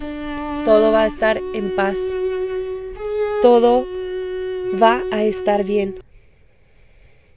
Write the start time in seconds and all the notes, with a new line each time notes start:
0.00 D4
1.18 F#4
2.95 G#4
3.50 F#4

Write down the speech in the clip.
Todo va a estar en paz. Todo va a estar bien.